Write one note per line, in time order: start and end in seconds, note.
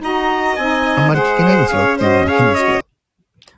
0.00 0.56 D#4
0.00 0.58 F#4
0.00 1.13 D#5
0.00 0.55 A#5
0.55 1.11 C4
0.55 1.14 D#4
0.55 1.11 G#5
1.11 1.67 G#3
1.11 1.98 G#4
1.11 1.70 C5
1.11 1.68 F#5
1.68 2.81 C#4
1.68 1.98 C#5
1.68 1.96 F5
1.98 2.27 F#4
1.98 2.26 C5
1.98 2.28 D#5
2.27 2.55 G#4
2.27 2.81 C#5
2.27 2.54 F5
2.54 2.81 F#4
2.54 2.81 D#5